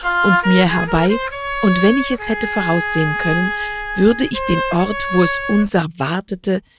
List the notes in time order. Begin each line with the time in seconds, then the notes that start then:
0.02 F4
0.42 A#4
0.68 G#4
0.87 A#4
1.08 C5
1.30 C#5
2.18 G#4
4.33 C5
4.77 C#5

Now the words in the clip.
und mir herbei und wenn ich es hätte voraussehen können, würde ich den Ort, wo es uns erwartete,